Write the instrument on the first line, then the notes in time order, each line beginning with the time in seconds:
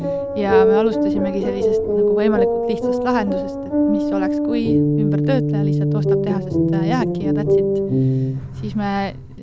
tuba
0.00 C#4
0.49 A3
0.92 D4
1.17 C#4
1.42 B3
1.59 A3
1.87 G#3
2.34 A#3
2.81 B3
3.26 C#4
3.70 D4
4.65 D3
6.04 G3
6.27 F#3
6.51 E3
6.99 F3
7.21 D3
7.46 G3
7.89 C3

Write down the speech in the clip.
Ja me alustasimegi sellisest nagu võimalikult lihtsast lahendusest, et mis oleks, kui ümbertöötleja lihtsalt ostab tehasest äh, jääki ja that's it siis me